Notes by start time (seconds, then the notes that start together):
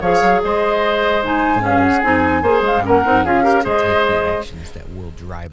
0.00 F3 G#4 C#5 F5
0.21 F#3
0.43 G#3 C5 D#5
1.23 D#4 G#5
1.58 C#4 G#4
1.65 F5
1.81 F#5
2.01 C4 D#4 G#5
2.42 A#3 G#4 C5
2.61 G#3 F5
2.81 C#4 A#4 F#5
2.87 A#3
3.05 C4 D#4
3.24 C#4 F4 G#4 F5
3.43 G4 A#4
3.62 G#3 G#4 C5 D#5